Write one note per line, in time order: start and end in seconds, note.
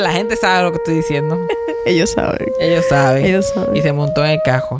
0.00 2.37 A#4
2.38 3.17 C5
3.18 3.97 C#5
3.99 4.77 D#5